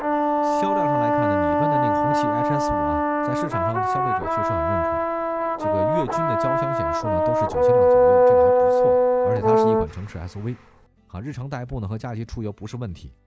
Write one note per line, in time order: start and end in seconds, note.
0.00 3.50 D4
3.50 3.74 E4
3.74 4.21 F#4
4.23 5.59 E4
5.59 6.06 D#4
6.10 7.03 E4
7.03 7.50 D#4
7.53 9.40 B3
9.40 9.87 A3